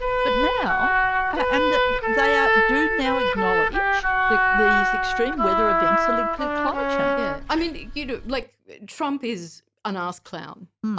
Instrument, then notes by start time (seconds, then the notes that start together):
oboe
0.00 B4
0.66 F#4
1.36 B4
2.02 A4
3.04 B4
3.36 A4
3.73 G4
4.02 F#4
5.37 E4
6.37 D4
6.72 C#4